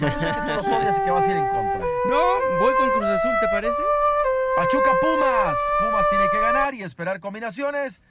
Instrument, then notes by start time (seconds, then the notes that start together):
flute
0.01 D4
0.61 G4
1.80 B4
2.39 C5
3.00 E5
3.63 D5
4.23 C5
5.44 D5